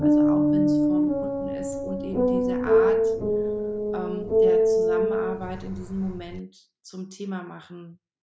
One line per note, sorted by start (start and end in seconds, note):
0.00 1.06 D4
1.06 2.13 C#4
2.15 2.65 B3
2.65 3.19 A3
3.20 4.27 G#3
4.30 5.37 A3